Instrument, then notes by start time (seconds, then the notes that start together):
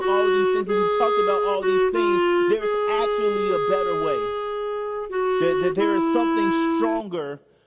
clarinet
0.00 F#4
0.66 G#4
1.59 F#4
1.91 F4
2.57 G#4
5.09 F#4
5.76 E4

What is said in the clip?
all of these things and we've talked about all these things, there's actually a better way. That, that there is something stronger